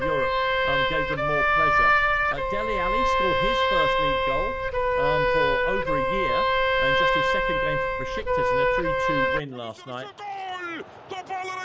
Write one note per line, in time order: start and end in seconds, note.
0.00 1.17 C5
1.17 2.34 D5
2.36 4.72 C5
4.72 5.85 B4
5.85 8.20 C5
8.26 8.83 B4
8.83 9.40 C5